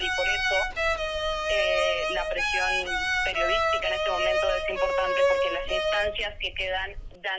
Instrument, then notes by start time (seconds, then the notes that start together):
violin
0.00 F#5
0.76 E5
0.97 D#5
2.36 G#5
2.86 F#5
3.34 E5
3.81 D#5
4.75 C#5
5.68 D#5